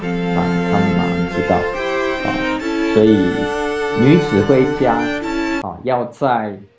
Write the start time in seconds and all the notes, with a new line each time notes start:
0.00 F3 C4 A4 F5
1.30 F4 A4 C5
1.73 E4 G4 G5
2.19 C4 D#4
2.41 A#4
2.59 C#4 E4 A4 A5
3.03 D4 F#5
3.91 D3
4.80 D4
4.98 G5
5.21 C#4 E4 A5